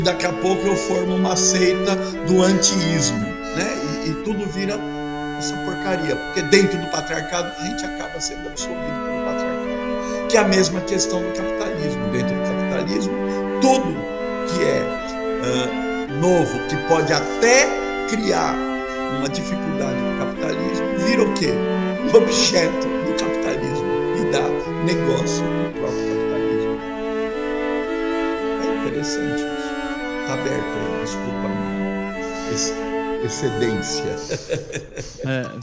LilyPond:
<<
  \new Staff \with { instrumentName = "violin" } { \time 4/4 \tempo 4 = 56 cis''4 d''4 e''2 | fis''1 | e''4 d''4 cis''4 d''4 | b'4 e''4. f''8 g''4 |
f''4 e''4 d''4 c''4 | d''4 c''4 b'2 | a'4 e''2 fis''4~ | fis''4 e''2 fis''4 | }
  \new Staff \with { instrumentName = "violin" } { \time 4/4 a'2 b'4 a'4~ | a'1 | b'2 a'2 | g'4 b'4 a'4 g'4~ |
g'2~ g'8 f'8 e'4 | a'8 b'4 a'4. gis'4 | e'4 a'2. | b'2 a'2 | }
  \new Staff \with { instrumentName = "viola" } { \time 4/4 e'4 fis'4 e'8 d'8 cis'4 | d'1 | b2 e'4 d'4~ | d'4~ d'16 b8. c'4 d'4~ |
d'4 c'4 b4 c'4 | a8 b8 c'8 e'8 f'4 e'8 d'8 | cis'4. d'8 e'8 cis'8 d'4~ | d'2 cis'4 a4 | }
  \new Staff \with { instrumentName = "cello" } { \time 4/4 a4 fis4 g4 a4 | d2 d'2 | gis2 a4 fis4 | g4 gis4 a4 b4~ |
b4 c'4 g4 a8 g8 | fis8 gis8 a4 d4 e4 | a,4 a8 b8 cis'8 a8 d'8 cis'8 | b8 a8 g4 a4 d4 | }
>>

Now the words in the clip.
daqui a pouco eu formo uma seita do antiísmo, né? E, e, tudo vira essa porcaria, porque dentro do patriarcado a gente acaba sendo absorvido pelo patriarcado, que é a mesma questão do capitalismo. Dentro do capitalismo, tudo que é uh, novo, que pode até criar uma dificuldade para o capitalismo, vira o quê? Um objeto do capitalismo e dá negócio para o próprio capitalismo. É interessante isso. Está aberto aí, desculpa minha, esse, excedência. É,